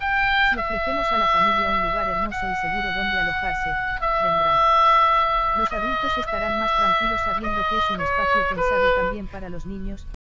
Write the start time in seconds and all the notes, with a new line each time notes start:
0.00 G5
0.57 E5
2.30 F#5
4.01 E5
5.70 D#5
6.26 E5
7.43 D#5
7.98 C#5
8.56 B4